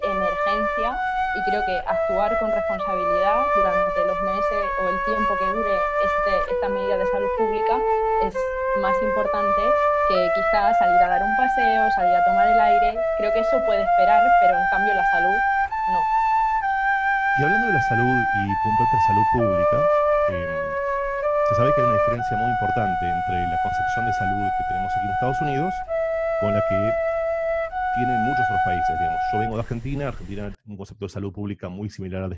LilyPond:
\new Staff \with { instrumentName = "flute" } { \time 4/4 \tempo 4 = 65 d''4 fis''4 e''4 d''4~ | d''4 cis''4 d''4 b'4 | a'4 c''4 d''4 e''8 f''8 | g''4 f''4 e''4 f''8. g''16~ |
g''4 a''4 g''2 | a''4 d''4 cis''4 d''4 | fis''1 | e''2 fis''2 | }